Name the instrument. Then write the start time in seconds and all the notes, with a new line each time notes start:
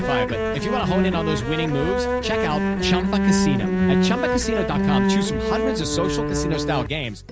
cello
0.00 B3
0.30 A3
0.58 G#3
0.84 F#3
1.14 G#3
1.41 A#3
1.69 B3
2.23 A3
2.51 G3
2.77 F#3
3.04 G3
3.62 F#3
4.14 B3
4.42 A3
4.72 G3
5.25 A3
5.78 D3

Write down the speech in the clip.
five, but if you want to hone in on those winning moves, check out Chumba Casino. At ChumbaCasino.com, choose from hundreds of social casino style games